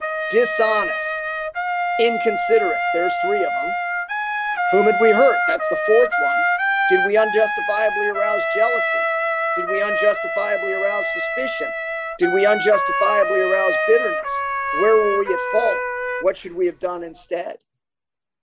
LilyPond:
\new Staff \with { instrumentName = "trumpet" } { \time 4/4 \tempo 4 = 118 dis''2. f''4~ | f''1 | gis''4 f''2 dis''4 | f''4 g''4 gis''2 |
e''2. dis''4 | e''1 | fis''4 cis''4 dis''2 | cis''2 b'2 | }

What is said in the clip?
dishonest, inconsiderate? There's three of them. Whom had we hurt? That's the fourth one. Did we unjustifiably arouse jealousy? Did we unjustifiably arouse suspicion? Did we unjustifiably arouse bitterness? Where were we at fault? What should we have done instead?